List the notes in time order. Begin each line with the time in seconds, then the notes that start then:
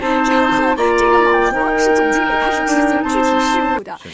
0.00 C4 D#4 C5 A5
0.76 A#3 F4 D5 A#5
1.31 G5
1.52 D#3 D#4 A#4
2.27 D#4
2.66 D4
3.02 C4 C5 A5